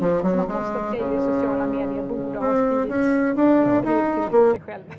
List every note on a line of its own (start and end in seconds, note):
0.00 0.22 F3
0.22 0.46 F#3
0.47 0.95 G#3
0.98 2.39 C#3
2.39 2.87 C4
2.88 3.35 C#4
3.35 3.83 D4
3.83 4.31 D#4
4.31 4.55 A#3